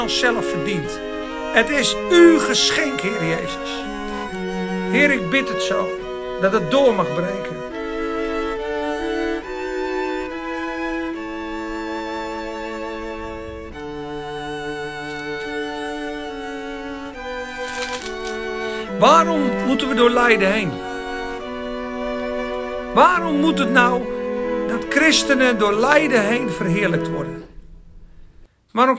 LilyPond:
<<
  \new Staff \with { instrumentName = "violin" } { \time 4/4 \tempo 4 = 70 cis''4 dis''2 f''4 | fis''2 cis''4 dis''4~ | dis''4 e''4 fis''4 a''4 | gis''4 a''2. |
fis''1 | g''4 fis''4 e''2 | fis''4 d''2 cis''4 | b'4 cis''4 b'2 | }
  \new Staff \with { instrumentName = "violin" } { \time 4/4 gis'4. ais'8 c''4 cis''4~ | cis''8. b'16 ais'4 cis''4 b'4~ | b'4 a'2 b'4~ | b'4 cis''2. |
a'1 | b'4 fis'4 b'4 a'8 g'8 | fis'1~ | fis'8 e'4. fis'4 e'4 | }
  \new Staff \with { instrumentName = "viola" } { \time 4/4 f'4 dis'4 gis'2 | cis'4 fis'2.~ | fis'4 e'4 d'8 e'8 fis'4 | e'1 |
d'1~ | d'2. cis'4~ | cis'4 b2 a4 | b4 a2 gis4 | }
  \new Staff \with { instrumentName = "cello" } { \time 4/4 cis'4 c'4 gis4 cis'8 b8 | ais8 gis8 fis4 ais4 b4~ | b4 cis'4 d'4 dis'4 | e'4 a2. |
d2 d'4 cis'4 | b4 a4 g4 a4 | ais4 b2 fis4 | gis4 a4 dis4 e4 | }
>>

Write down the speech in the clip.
onszelf verdiend. Het is uw geschenk, Heer Jezus. Heer, ik bid het zo, dat het door mag breken. Waarom moeten we door lijden heen? Waarom moet het nou dat christenen door lijden heen verheerlijkt worden? Waarom